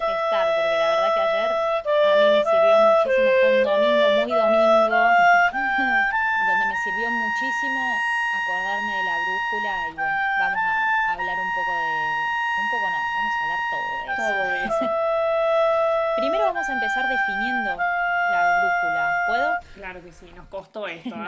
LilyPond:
\new Staff \with { instrumentName = "clarinet" } { \time 4/4 \tempo 4 = 98 e''2. d''4 | e''4 c''4 d''4 e''4 | f''4 g''4 a''4 ais''4~ | ais''1~ |
ais''16 g''4 a''4 ais''4.~ ais''16~ | ais''2. g''4 | e''2. g''4~ | g''4 f''2. | }